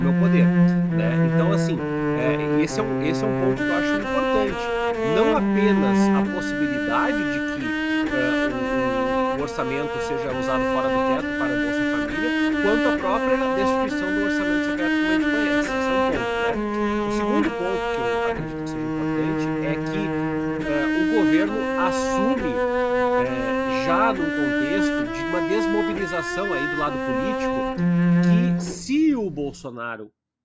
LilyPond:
\new Staff \with { instrumentName = "cello" } { \time 4/4 \tempo 4 = 67 f4 e4 d4 c4 | d'8 c'8 ais8 a8 g4 d'4~ | d'8 dis'8 d'8 c'4 ais4 c'8~ | c'8 d'4 dis'8 d'8 c'4 d'8~ |
d'8 dis'8 d'8 c'8 ais8 gis4 ais8~ | ais8 dis2~ dis8 dis'4 | c'4 b4 c'4 d'4 | e'4 f'4 c'4 f4 | }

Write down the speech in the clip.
meu poder. Né? Então, assim, é, esse, é um, esse é um ponto que eu acho importante. Não apenas a possibilidade de que uh, o, o, orçamento seja usado fora do teto para o Bolsa Família, quanto a própria destituição do orçamento secreto como a gente conhece. Esse é um ponto, né? O segundo ponto que eu acredito que seja importante é que uh, o governo assume já num contexto de uma desmobilização aí do lado político que se o Bolsonaro